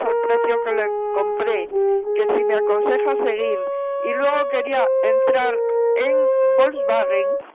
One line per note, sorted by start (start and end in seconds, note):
0.02 0.67 A#4
0.67 1.69 G#4
1.71 2.03 G4
2.03 3.37 G#4
3.37 4.72 C#5
4.73 5.41 C5
5.41 6.03 A#4
6.03 6.71 C5
6.73 7.41 C#5